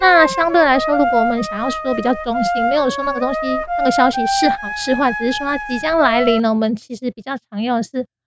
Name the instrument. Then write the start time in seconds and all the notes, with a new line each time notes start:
flute
0.00 C5
0.47 C#5
0.70 D#5
0.92 F5
1.36 D#5
2.31 F5
2.75 C#5
3.19 D#5
3.66 F5
4.12 G5
4.55 G#5
5.95 E5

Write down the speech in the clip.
那相对来说，如果我们想要说比较中性，没有说那个东西、那个消息是好是坏，只是说它即将来临呢，我们其实比较常用的是